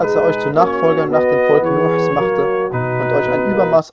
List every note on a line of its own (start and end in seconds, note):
0.00 0.53 G#3
0.00 0.55 D#4
0.00 0.55 G#4
0.00 0.55 B4
0.53 1.07 A#3
0.53 1.09 C#4
0.53 1.62 F#4
0.53 1.10 C#5
1.07 1.60 B3
1.07 2.16 B3
1.07 1.64 D#5
1.60 2.15 E3
1.60 2.16 G#4
1.60 2.71 C#5
2.16 2.72 F#3
2.16 2.70 A#3
2.16 3.78 F#4
2.71 3.26 B2
2.71 3.78 D#4
2.71 3.78 B4
3.26 3.52 B3
3.52 3.78 A#3